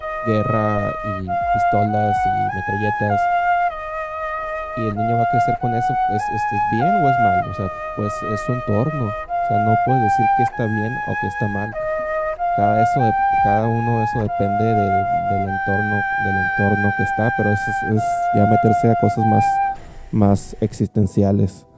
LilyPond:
\new Staff \with { instrumentName = "flute" } { \time 4/4 \tempo 4 = 97 dis''2 f''4 fis''4 | gis''4 f''4 dis''2 | f''4 fis''4 gis''4 f''4 | dis''2. f''4 |
g''4 gis''2 dis''4 | f''4 g''4 gis''4 f''4~ | f''4 g''2.~ | g''4 f''2 g''4 | }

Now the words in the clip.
guerra y pistolas y metralletas y el niño va a crecer con eso, ¿es, es, es bien o es mal? O sea, pues es su entorno. O sea, no puedes decir que está bien o que está mal. Cada, eso de, cada uno eso depende de- de- del, entorno, del entorno que está, pero eso es, es ya meterse a cosas más, más existenciales.